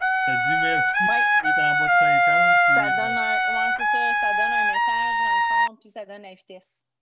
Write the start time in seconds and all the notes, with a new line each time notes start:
0.00 F#5
0.94 G#5
1.43 F#5
1.88 F5
2.82 F#5
3.78 G#5
4.74 A#5